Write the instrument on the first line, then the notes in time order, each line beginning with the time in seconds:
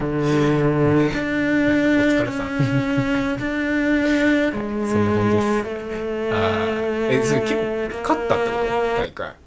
cello
0.00 D3
1.13 D4
2.25 C#4
3.39 D4
4.52 G#3
5.63 A3
7.90 A#3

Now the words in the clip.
なんかお疲れさん。はいそんな感じですああえそれ結構勝ったってこと？大会。